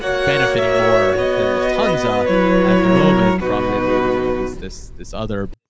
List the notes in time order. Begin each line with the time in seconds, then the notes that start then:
0.00 A#3 F#4 C#5 F#5
0.57 E5
1.16 B3 D#5
1.71 B4
2.25 F#3 E4 C#5
2.82 A#4
3.39 B2 D#4 F#4 B4